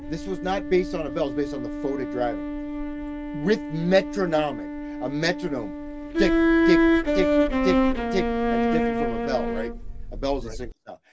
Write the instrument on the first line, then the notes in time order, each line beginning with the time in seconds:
viola
0.00 D4
6.14 E4
7.05 D4
7.50 C4
7.95 A#3